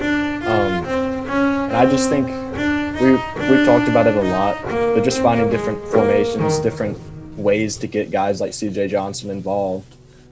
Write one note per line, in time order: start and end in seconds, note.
0.00 0.41 D4
0.41 0.83 F4
0.84 1.26 C4
1.27 1.69 C#4
1.69 2.54 C4
2.56 2.93 D4
2.93 3.36 D#4
3.39 4.21 D4
4.21 4.64 D#4
4.70 5.10 A#3
5.10 5.31 C4
5.31 5.50 A#3
5.50 5.93 G#3
5.96 6.39 A#3
6.39 6.81 D#3